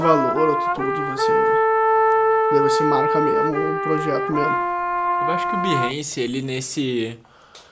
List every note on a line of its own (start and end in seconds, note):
0.00 0.36 E4
0.36 0.75 F4
0.79 1.18 G4
1.18 3.52 A4
3.52 4.31 G4
4.33 5.91 F4